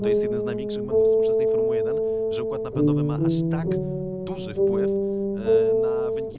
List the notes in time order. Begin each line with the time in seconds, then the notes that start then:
0.00 G#3
0.89 A3
2.75 D3
3.17 E3
3.66 F#3
4.55 G3
5.44 A3